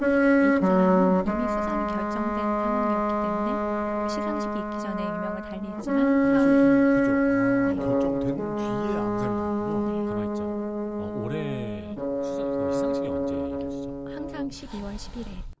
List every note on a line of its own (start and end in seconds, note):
0.00 0.61 C#4
0.61 1.24 F#3
1.25 5.83 G#3
5.84 7.74 C#4
7.76 8.36 C#3
8.36 11.96 G#3
11.96 14.48 C#3